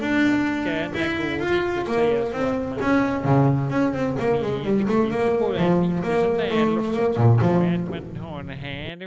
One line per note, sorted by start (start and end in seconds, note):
0.00 0.92 D4
0.94 1.39 E4
1.39 1.85 F4
1.86 2.32 A#3
2.32 2.78 C4
2.80 3.24 C#4
3.24 3.70 C#3
3.70 3.93 C#4
3.93 4.16 C4
4.18 4.41 A#3
4.42 4.63 G#3
4.63 4.87 G3
4.87 5.10 A3
5.10 5.56 A#3
5.56 6.02 F3
6.03 6.49 A#3
6.50 6.93 A3
6.93 7.16 A#3
7.16 7.39 A#2
7.41 7.88 F3